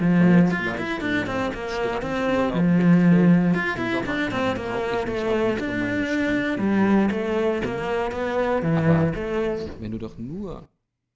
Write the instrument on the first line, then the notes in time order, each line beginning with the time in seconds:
cello
0.00 F3
0.50 F4
0.77 E4
1.01 D4
1.26 C4
1.53 A#3
2.02 C4
2.53 F3
3.54 F4
3.77 E4
4.05 D4
4.31 C4
4.56 A#3
5.07 A3
5.59 D4
6.58 G3
7.11 A3
7.65 A#3
8.11 B3
8.62 E3
9.15 A3